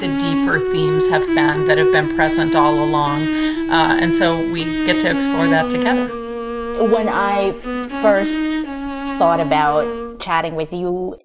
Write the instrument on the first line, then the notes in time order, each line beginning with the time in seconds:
viola
0.00 C#4
0.52 F#4
1.27 E4
1.53 F#4
2.02 E4
3.06 D#4
3.54 E4
4.59 D#4
5.08 C#4
5.58 B3
6.08 A#3
7.63 B3
7.89 C#4
8.15 D#4
8.64 C#4
9.65 A#3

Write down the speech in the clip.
the deeper themes have been that have been present all along. Uh, and so we get to explore that together. When I first thought about chatting with you,